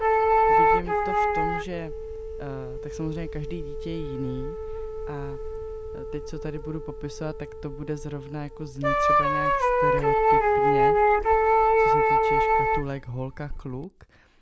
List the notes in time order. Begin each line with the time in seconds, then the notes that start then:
0.00 A4
0.86 G#4
1.63 A4
8.83 D5
9.22 C#5
9.60 B4
10.02 A4
10.41 G#4
11.24 A4